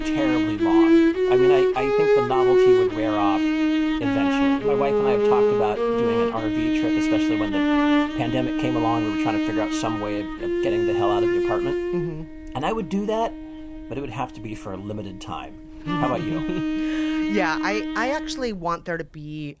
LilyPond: \new Staff \with { instrumentName = "viola" } { \time 4/4 \tempo 4 = 104 dis'4 e'4 fis'4 gis'4 | fis'4 dis'2 cis'4 | gis2 ais4 dis'4~ | dis'4 d'4 dis'2~ |
dis'2 f'2~ | f'4 dis'2.~ | dis'2.~ dis'8 d'8 | dis'1 | }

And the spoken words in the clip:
terribly long. I mean, I, I think the novelty would wear off eventually. My wife and I have talked about doing an RV trip, especially when the pandemic came along. We were trying to figure out some way of, of getting the hell out of the apartment. Mm-hmm. And I would do that, but it would have to be for a limited time. How about you? Yeah, I, I actually want there to be